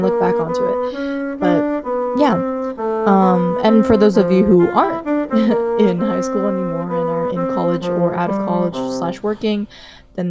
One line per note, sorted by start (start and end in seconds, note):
0.00 0.46 A#3
0.46 0.91 B3
0.91 1.37 C#4
1.39 1.83 D4
1.83 2.28 B3
2.28 2.74 C4
2.76 3.19 A3
3.19 3.64 B3
3.65 4.11 C4
4.13 4.57 F3
4.57 4.79 F4
4.79 5.02 E4
5.04 5.27 D4
5.30 5.48 C4
5.48 5.94 A#3
5.98 6.87 C4
6.87 7.33 B3
7.34 7.80 C4
7.80 8.25 F3
8.25 8.70 G3
8.71 9.16 C3